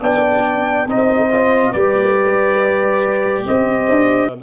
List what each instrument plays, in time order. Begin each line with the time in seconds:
0.00 tuba B3, trombone D4, horn D5, trumpet G5
0.86 tuba C4, trombone D#4, horn C5, trumpet D#5
1.31 trombone F4
1.71 tuba G3, trombone G4, horn B4, trumpet D5
3.46 tuba C4, horn C5, trumpet D#5
3.89 tuba D4